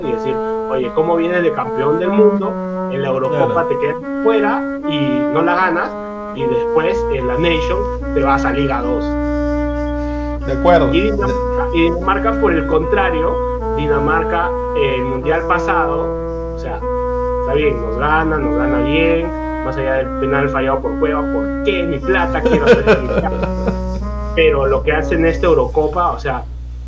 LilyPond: \new Staff \with { instrumentName = "bassoon" } { \time 4/4 \tempo 4 = 75 a4 gis4 a8 g8 fis4 | b4 cis'4 d'4 gis4 | ais4 b4 cis'4 d'4~ | d'4 cis'4 b4 cis'4 |
b4 a4 b4 e4~ | e4 b4 gis4 d'4 | dis'4 c'4 cis'4. c'8 | ais8 gis8 fis4 gis4 cis4 | }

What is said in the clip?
Y decir, oye, ¿cómo vienes de campeón del mundo? En la Eurocopa Claro. te quedas fuera y no la ganas, y después en la Nation te vas a Liga 2. De acuerdo. Y Dinamarca, y Dinamarca, por el contrario, Dinamarca, eh, el mundial pasado, o sea, está bien, nos gana, nos gana bien, más allá del penal fallado por Cueva, ¿por qué? Mi plata, quiero hacer mi plata. Pero lo que hace en esta Eurocopa, o sea,